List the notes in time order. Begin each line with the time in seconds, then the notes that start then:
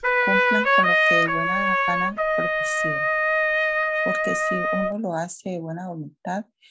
0.03 B4
0.64 C#5
0.83 D#5
1.27 C#5
2.17 D#5